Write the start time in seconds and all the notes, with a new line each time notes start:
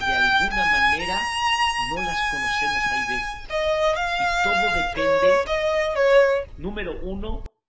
0.00 G5
0.50 G#5
0.99 A#5
1.96 G#5
3.49 D#5
3.95 F5
4.96 C#5
5.46 D#5
5.95 C#5